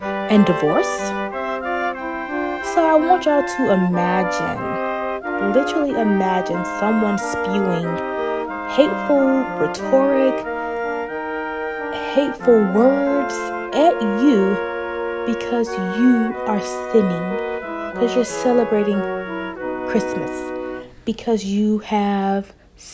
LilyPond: <<
  \new Staff \with { instrumentName = "clarinet" } { \time 4/4 \tempo 4 = 92 d''2 e''8 f''8 g''4~ | g''4 a''4 g''8 f''8 dis''4 | f''4 g''4 f''2 | dis''4 f''2 dis''4 |
f''4 g''2 f''4~ | f''4 cis''2. | fis''4 dis''2 e''8 dis''8 | cis''2 b'2 | }
  \new Staff \with { instrumentName = "trumpet" } { \time 4/4 b'8 c''8 d''8 b'8 c''8 d''8 c''4~ | c''2 d''4 c''4 | ais'8 gis'8 g'4 c''4 ais'8 gis'8 | g'4 c''4 f'4 g'4 |
ais'2. a'8 ais'8 | c''4 ais'2. | cis''4 b'2.~ | b'4 ais'4 fis'2 | }
  \new Staff \with { instrumentName = "saxophone" } { \time 4/4 g'2~ g'8 f'8 e'8 f'8 | g'8 e'8 f'4 d'4 g'4 | f'4 dis'2 d'4 | dis'2 d'4 dis'4~ |
dis'8 d'8 dis'4 d'4 c'4 | f'1 | fis'2. e'8 fis'8 | gis'4 fis'8 e'8 dis'2 | }
  \new Staff \with { instrumentName = "bassoon" } { \time 4/4 g8 a8 b8 g8 c'4. d'8 | e'8 c'8 f'4 b4 c'4 | d'4 dis'4 gis4 ais4 | c'8 ais8 gis8 g8 gis8 f8 g8 dis8 |
ais4 dis2 f8 g8 | a4 ais2.~ | ais4 b4. ais8 gis8 fis8 | e4 fis4 b,2 | }
>>